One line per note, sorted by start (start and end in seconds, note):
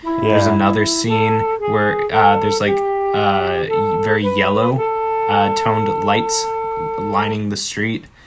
0.02 1.07 E4
1.07 1.58 A4
1.58 2.10 G#4
2.10 2.62 A4
2.62 3.67 G4
3.67 4.19 A4
4.22 4.75 B4
4.75 7.37 A4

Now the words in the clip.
Yeah. There's another scene where uh, there's like uh, very yellow uh, toned lights lining the street